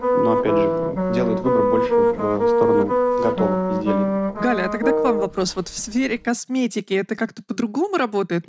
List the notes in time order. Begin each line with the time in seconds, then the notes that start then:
0.00 B3
0.43 E3
0.95 F#3
1.42 B3
1.88 A#3
2.17 G#3
2.38 A#3
2.87 B3
3.36 F#3
3.84 G3
4.34 G#3
4.80 D#3